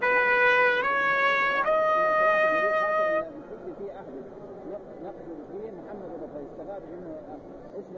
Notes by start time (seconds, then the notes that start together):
0.01 B4
0.82 C#5
1.64 D#5
3.25 C#5